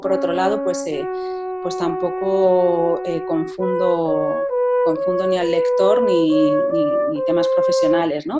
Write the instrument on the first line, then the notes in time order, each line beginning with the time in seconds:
horn
0.02 C#4
0.91 F#4
3.58 B4
4.05 C#5
4.49 B4
4.94 C#5
5.40 B4
6.28 C#5
6.70 D5
7.15 C5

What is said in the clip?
por otro lado, pues, pues tampoco confundo confundo ni al lector ni, temas profesionales, ¿no?